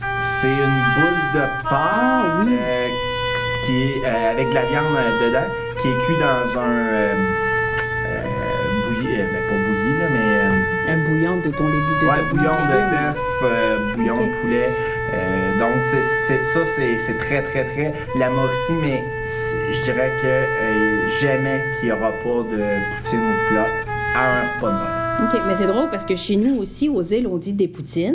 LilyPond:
\new Staff \with { instrumentName = "oboe" } { \time 4/4 \tempo 4 = 73 g'2 dis'4 b'4~ | b'4 ais'2 b'4 | a'2 b'4 a'4~ | a'2 cis''4 fis'4 |
b'4 a'2.~ | a'2 b'4 a'4~ | a'2.~ a'8 gis'8 | a'4 gis'4 e'2 | }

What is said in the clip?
c'est une boule de pâte Ah, oui. qui est avec de la viande dedans, qui est cuit dans un euh, euh, bouilli, euh, ben pas bouilli là, mais euh, Un bouillon de ton légume. De ouais, bouillon de bœuf, bouillon de poulet. Donc c'est, ça c'est, très très très la Mauricie, mais je dirais que jamais qu'il n'y aura pas de poutine ou de plotte à un repas de Noël. OK, mais c'est drôle parce que chez nous aussi, aux îles, on dit des poutines,